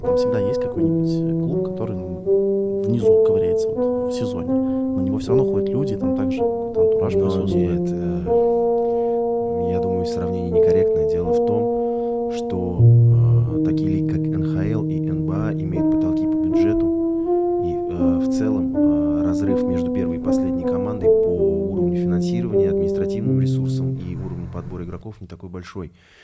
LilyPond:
\new Staff \with { instrumentName = "tuba" } { \time 4/4 \tempo 4 = 80 b4 e4 fis4 g4 | a4 b4 c'4 g4 | c'8 ais8 a8 g8 f4 ais4~ | ais2 a4 ais4~ |
ais4 ais,4 dis2~ | dis4 dis'4 e'4 f'4 | c'4 d'4 b4 c'8 b8 | a8 g8 f4 g4 c4 | }